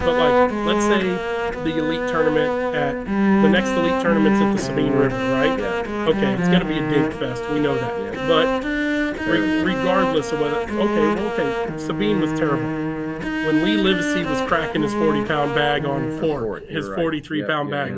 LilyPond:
\new Staff \with { instrumentName = "cello" } { \time 4/4 \tempo 4 = 118 b4 gis4 ais4 b4~ | b2 g4 c'4 | g4 c4 c'4 ais8 gis8 | g8 f8 dis4 ais2 |
c'4 d'4 dis'4 c'4 | ais4 gis4 ais4 dis4~ | dis2 dis'4~ dis'16 d'8. | c'8 ais8 gis4 ais4 dis4 | }